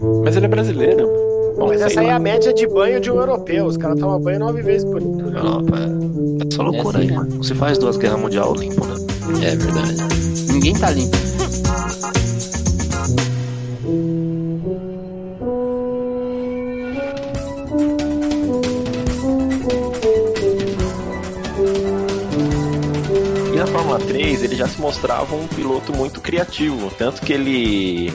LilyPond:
\new Staff \with { instrumentName = "tuba" } { \time 4/4 \tempo 4 = 78 a,4 a4 gis8 e8 a8 g8 | fis8 e8 d4 g8 f8 e4 | d4 c4 g2 | e2 fis2~ |
fis4 b,4 e4 fis4 | b2 cis'4 d'4 | b4 c'8 b8 a8 g8 fis4 | g4 d4 g2 | }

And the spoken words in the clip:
Mas ele é brasileiro. Bom, Mas essa aí é a média de banho de um europeu. Os caras tomam banho nove vezes por, por Na ano. Europa é, é só loucura É assim, aí, né? mano. Se faz duas guerras mundial, limpo, né? É verdade. Ninguém tá limpo. E na Fórmula 3 ele já se mostrava um piloto muito criativo, tanto que ele